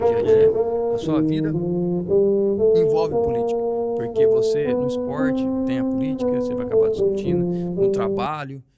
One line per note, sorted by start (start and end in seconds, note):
0.00 0.24 A#3
0.25 0.51 A3
0.53 1.03 A#3
1.03 1.53 D#3
1.53 2.05 F3
2.08 2.57 G3
2.57 3.09 A3
3.11 4.14 A#3
4.14 4.64 A3
4.64 5.16 B3
5.17 6.18 C4
6.18 6.70 B3
6.70 6.96 A3
6.97 7.23 G3
7.25 7.76 F3
7.76 8.26 G3